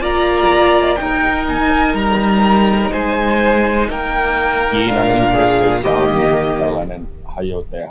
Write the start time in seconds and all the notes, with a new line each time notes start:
0.00 A#3 F4 D5 A#5
0.96 D#4 A#4 G5
1.48 G#5
1.93 G3 A#5
2.91 G#3 C5 G#5
3.89 A#3 A#4 G5
4.86 A#2 D4 F5
5.32 G#4
5.81 D#3 A#3 G4 D#5